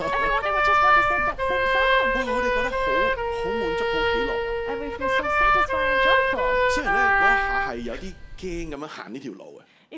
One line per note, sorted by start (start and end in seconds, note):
0.00 0.41 C#5
0.41 1.32 D5
1.38 2.26 C5
2.26 2.70 B4
2.70 3.16 C5
3.16 4.98 A#4
5.00 5.22 C5
5.22 5.68 D5
5.68 6.36 C5
6.36 6.82 B4
6.84 7.75 G4